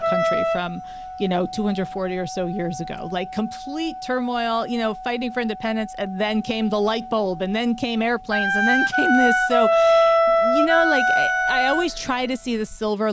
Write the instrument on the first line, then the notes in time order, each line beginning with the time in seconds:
clarinet
0.00 E5
0.59 F#5
8.30 G5
8.91 F#5
9.50 E5
10.67 F#5